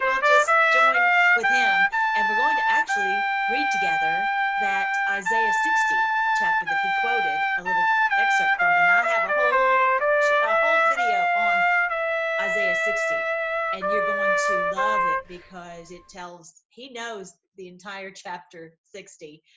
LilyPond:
\new Staff \with { instrumentName = "trumpet" } { \time 4/4 \tempo 4 = 126 c''8 d''8 e''4 f''4 g''4 | a''2 g''2~ | g''2. a''4~ | a''2 g''2 |
a''4 g''4 f''4 e''8 d''8 | c''4 d''4 e''4 f''4~ | f''4 e''2.~ | e''4 d''2 c''4 | }